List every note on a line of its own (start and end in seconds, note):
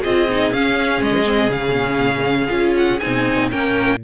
0.00 0.52 C4
0.00 0.28 F4
0.00 3.47 G#4
0.00 0.52 D#5
0.29 0.53 D#4
0.52 1.01 C#4
0.52 1.24 C#4
0.52 1.02 F5
1.01 1.49 G#3
1.01 1.51 D#5
1.24 1.49 C4
1.49 2.48 C#3
1.49 2.48 C#4
1.49 2.75 F5
2.48 3.00 C#4
2.48 2.97 F4
2.77 2.99 F#5
2.99 3.51 C4
2.99 3.51 D#4
2.99 3.48 G#5
3.50 3.97 A#3
3.50 3.97 C#4
3.50 3.97 A#4
3.50 3.97 G5